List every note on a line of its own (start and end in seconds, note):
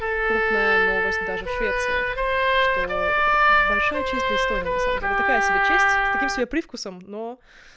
0.00 1.43 A4
1.45 2.16 B4
2.16 2.87 C5
2.89 3.93 D5
3.93 4.64 C5
4.64 5.00 B4
5.02 6.43 G4